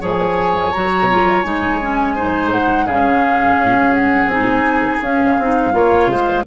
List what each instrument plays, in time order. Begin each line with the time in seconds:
0.00 bassoon F3, clarinet G#4, oboe C#5, flute G#5
0.72 bassoon F#3, clarinet F#4, flute A#5
1.09 clarinet F4
1.42 bassoon G#3, clarinet D#4, flute G#5
1.81 clarinet C#4
2.14 clarinet D#4, oboe C5
2.51 flute F#5
2.85 bassoon C#3, clarinet C#4, oboe G#4, flute F5
3.57 bassoon C#4
3.93 flute F#5
4.26 bassoon C4, clarinet D#4, flute G#5
5.01 bassoon C#4, clarinet C#4, flute F5
5.38 bassoon C4, clarinet D#4
5.72 bassoon A#3, clarinet F4, oboe C#5
6.08 bassoon G#3, oboe C5